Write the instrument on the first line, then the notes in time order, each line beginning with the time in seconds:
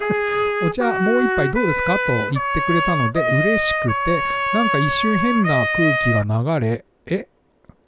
trumpet
0.00 G#4
0.80 F#4
1.54 B4
2.34 C#5
3.14 D#5
3.87 C#5
5.43 D#5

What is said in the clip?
お茶もう一杯どうですか？と言ってくれたので嬉しくて、なんか一瞬変な空気が流れ、え？